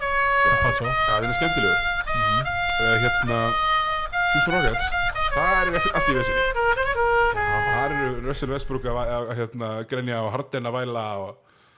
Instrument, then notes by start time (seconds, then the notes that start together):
oboe
0.00 C#5
0.83 D#5
1.22 F5
2.06 D#5
2.44 F5
3.26 D#5
4.12 F5
4.49 F#5
4.73 F5
4.79 F#5
4.91 F5
5.14 D#5
5.30 C#5
5.72 D#5
5.94 C#5
6.13 C5
6.54 A#4
6.76 C5
6.84 C#5
6.95 A#4
7.34 G#4